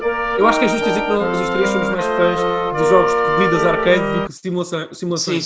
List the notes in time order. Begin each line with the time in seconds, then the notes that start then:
0.00 A#3 A#4 D5
0.40 D#4 G5
0.79 D#3 D4
1.17 F3 C4 A4 F5
1.57 G3 A#4
1.95 A3 F4 C5 D#5
2.34 F3 A4
2.73 A#3 A#4 D5
3.51 A3 G4
3.89 G3 D#5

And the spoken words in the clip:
Eu acho que é justo dizer que nós os três somos mais fãs de jogos de corridas arcade do que simulação, simulações.